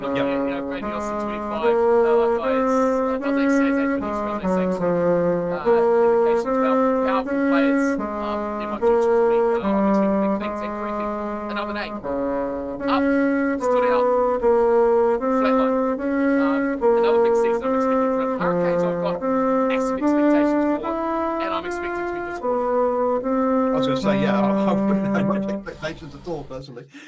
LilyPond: \new Staff \with { instrumentName = "bassoon" } { \time 4/4 \tempo 4 = 75 cis4 gis4 ais4 c'4 | cis'4 gis8 fis8 f4 ais4 | c'4 cis'4 gis4 ais4 | g4 gis2 cis4 |
cis'4 b4 ais4 c'4 | cis'4 ais4 c'4 f4 | c'4 d'4 e'4 f'4 | b4 c'4 g2 | }